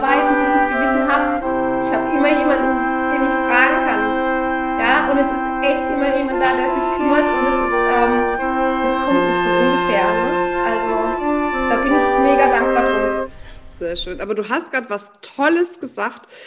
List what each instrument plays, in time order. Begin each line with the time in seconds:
0.00 bassoon B3, clarinet D4, oboe G4, flute G5
0.70 bassoon C4, clarinet C4, flute E5
1.05 clarinet D4, flute F5
1.40 bassoon C3, clarinet E4, oboe C5, flute G5
2.11 bassoon C4
6.29 clarinet F4, bassoon F4, flute A5
6.65 bassoon E4
6.99 bassoon D4, oboe D5
7.34 bassoon C4
7.69 bassoon A#3, flute G5
8.36 bassoon C4, clarinet E4, oboe C5
9.08 bassoon F3, clarinet F4, flute A5
10.50 bassoon F4
10.85 bassoon E4
11.18 bassoon D4, oboe D5
11.52 bassoon C4
11.88 bassoon B3, clarinet G4, flute G5
12.56 bassoon C4, oboe C5, flute D#5